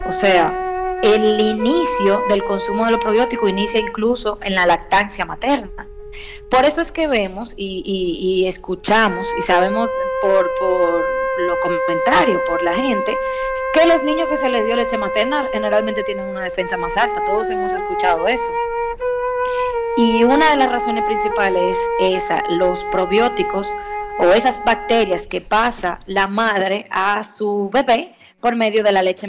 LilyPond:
\new Staff \with { instrumentName = "flute" } { \time 4/4 \tempo 4 = 76 fis'2 b'4 ais'4~ | ais'4 gis'2.~ | gis'2.~ gis'8 ais'8 | c''1~ |
c''1~ | c''4 ais'8 gis'8 fis'8 gis'8 ais'4 | b'4 ais'4 gis'4 ais'4 | gis'1 | }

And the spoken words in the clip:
O sea, el inicio del consumo de los probióticos inicia incluso en la lactancia materna. Por eso es que vemos y, escuchamos y sabemos por, por los comentarios, por la gente, que los niños que se les dio leche materna generalmente tienen una defensa más alta. Todos hemos escuchado eso. Y una de las razones principales es esa, los probióticos o esas bacterias que pasa la madre a su bebé por medio de la leche